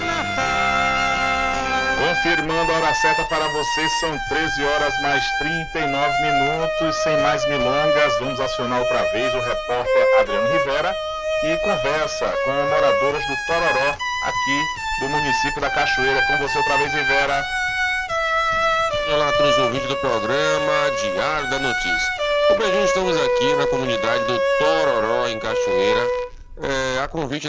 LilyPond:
\new Staff \with { instrumentName = "violin" } { \time 4/4 \tempo 4 = 73 f''2 g''4 a''4 | ais''4 g''2 f''4 | dis''4 d''4 dis''2 | c''8 cis''8 dis''2 cis''4 |
gis''4 b''4 a''4 g''4 | a''8 g''8 fis''4 e''4 d''4 | cis''2 fis''4 d''8 cis''8 | b'4 cis''2 b'4 | }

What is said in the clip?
Natal. Confirmando a hora certa para você, são 13 horas mais 39 minutos. Sem mais milongas, vamos acionar outra vez o repórter Adriano Rivera, que conversa com moradoras do Tororó, aqui do município da Cachoeira. Com você outra vez, Rivera. Olá a todos os ouvintes do programa Diário da Notícia. O Beijinho, estamos aqui na comunidade do Tororó, em Cachoeira. É, a convite